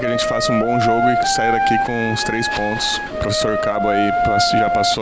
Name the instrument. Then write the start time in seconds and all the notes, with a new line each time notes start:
flute
0.00 D#5
0.62 F5
1.22 G5
1.84 G#5
3.10 D#5
3.72 F5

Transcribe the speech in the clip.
que a gente faça um bom jogo e saia daqui com os três pontos. O professor Cabo aí já passou